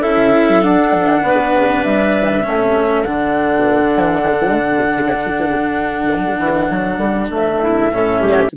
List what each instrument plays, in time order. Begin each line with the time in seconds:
0.00 bassoon C#4, cello E4, clarinet A4, flute E5
0.61 bassoon D4, cello D4, flute F#5
1.22 bassoon B3, clarinet B4
1.83 bassoon G3, flute E5
2.43 bassoon A3, cello C#4, clarinet A4
3.03 bassoon D3, cello D4, flute F#5
6.39 bassoon E3
6.70 bassoon F#3
6.98 bassoon G3
7.30 bassoon A3, flute E5
7.61 clarinet E4
7.91 bassoon A2, cello C#4, clarinet A4
8.20 clarinet G4